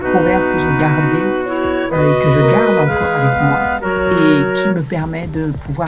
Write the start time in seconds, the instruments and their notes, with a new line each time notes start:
0.00 bassoon B2, clarinet D#4 B4, trumpet F#4
1.44 clarinet E4 C#5
1.87 bassoon B3, trumpet B4, clarinet D#5
1.94 clarinet F#4
2.39 bassoon A#3
2.86 bassoon G#3, clarinet G#4 F5
3.33 clarinet B3
3.81 bassoon F#3, clarinet F#4 C#5, trumpet A#4